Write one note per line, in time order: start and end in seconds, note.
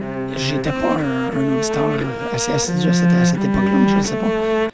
0.00 0.65 C3
0.65 0.98 C4
1.01 1.32 A#3
1.32 1.99 A3
2.02 2.67 A#3
2.67 3.35 F3
3.36 4.04 G3
4.06 4.70 A3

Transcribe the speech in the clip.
j'étais pas un, un auditeur assez assidu à cette, à cette époque-là, mais je ne sais pas.